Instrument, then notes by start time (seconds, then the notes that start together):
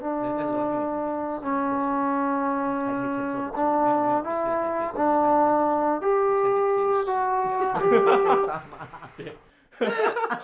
trombone
0.00 D4
1.41 C#4
3.55 D4
4.23 E4
4.96 D4
6.01 G4
7.06 F#4
7.79 G4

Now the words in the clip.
可是那时候因为我很年轻，他就对说还可以承受得住，没有没有，不是还可以承受，他他讲说你像个天使一样，对爸妈， 对，